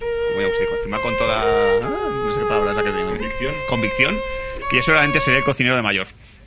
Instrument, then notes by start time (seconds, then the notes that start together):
viola
0.01 A#4
0.92 C5
1.41 A#4
1.83 G#4
3.19 C5
4.61 C#5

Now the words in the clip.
¿cómo se dice? Afirmar con toda ah, no sé qué palabra es la que tengo. Convicción. Convicción que yo seguramente seré el cocinero de mayor.